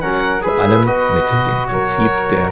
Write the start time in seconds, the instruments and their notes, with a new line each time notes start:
0.00 tuba F#3, trombone C#4, flute A#4, oboe F#5
0.41 tuba G#3, trombone G#4, flute B4, oboe E5
0.63 tuba A#3
0.85 tuba B3, trombone F#4, oboe D#5
1.30 tuba B2
1.67 tuba F#3, flute A#4, oboe C#5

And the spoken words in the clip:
Vor allem mit dem Prinzip der